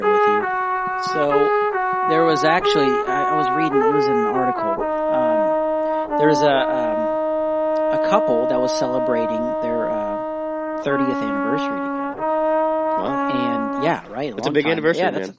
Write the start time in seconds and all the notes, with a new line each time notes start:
0.01 G#4
0.41 F#4
1.30 G#4
1.72 F#4
2.61 G#4
3.06 F#4
3.71 G#4
3.81 A4
3.92 G#4
4.34 F#4
4.56 E4
4.79 D#4
6.08 D4
6.53 D#4
10.86 C#4
12.17 D#4
13.06 C#4